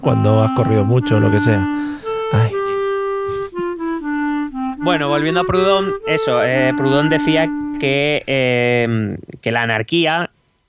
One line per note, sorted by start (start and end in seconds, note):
0.00 0.97 C4
0.97 1.97 D4
2.02 2.49 A4
2.49 3.49 G4
3.52 3.75 F4
3.75 4.00 E4
4.00 4.50 D4
4.50 4.75 C4
4.76 5.01 D4
5.02 5.24 E4
5.24 5.49 F#4
5.50 6.00 G4
6.00 6.50 A4
6.50 8.00 D4